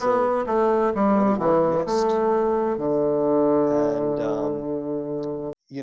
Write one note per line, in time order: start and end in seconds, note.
0.00 0.45 B3
0.46 0.92 A3
0.94 1.38 G3
1.38 1.84 E3
1.85 2.77 A3
2.77 5.53 D3